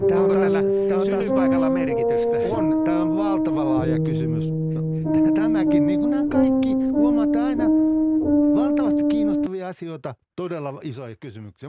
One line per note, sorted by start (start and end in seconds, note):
0.00 1.26 G3
1.26 1.88 C4
1.88 2.51 A#3
2.51 3.78 D#4
3.78 5.04 D#3
5.04 5.66 D#4
5.66 6.29 D4
6.32 6.93 C4
6.93 7.56 D4
7.58 8.21 D#4
8.24 9.47 D4